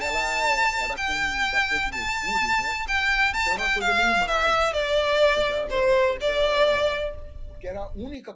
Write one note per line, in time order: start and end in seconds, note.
0.00 0.94 A5
0.97 1.91 G5
1.92 2.86 A5
2.88 3.33 G5
3.33 3.57 A5
3.58 3.80 G5
3.80 4.27 F5
4.27 4.73 E5
4.73 5.67 D5
5.70 6.17 C5
6.20 7.15 D5